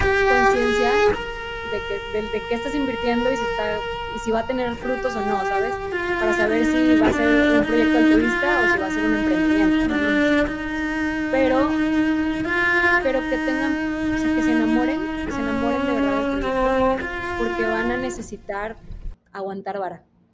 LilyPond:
\new Staff \with { instrumentName = "cello" } { \time 4/4 \tempo 4 = 106 g'4 gis'4 ais'2~ | ais'1~ | ais'8 g'2 f'4 dis'8~ | dis'8 d'4 dis'4 f'4 dis'8~ |
dis'4. d'4 dis'4.~ | dis'2 f'4 dis'4~ | dis'2. cis'4~ | cis'4 c'4 f'2 | }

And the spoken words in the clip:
conciencia de que de, qué estás invirtiendo y si está y si va a tener frutos o no, ¿sabes? Para saber si va a ser un proyecto altruista o si va a ser un emprendimiento realmente. pero, pero que tengan, o sea, que se enamoren, que se enamoren de verdad del proyecto, porque van a necesitar aguantar vara.